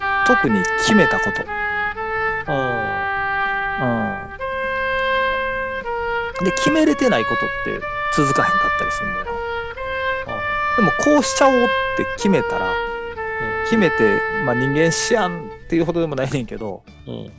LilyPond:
\new Staff \with { instrumentName = "oboe" } { \time 4/4 \tempo 4 = 123 g'4 a'2 gis'4 | a'4 g'2.~ | g'4 c''2. | ais'4 c''4 cis''2 |
d''2. ais'4 | c''4 d''2 c''4~ | c''4 ais'2 a'4~ | a'1 | }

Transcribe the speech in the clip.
特に決めたこと、おううん、で決めれてないことって続かへんかったりするのよ。あああ。でもこうしちゃおうって決めたらうん。決めて、まあ、人間しやんっていうほどでもないねんけどうん。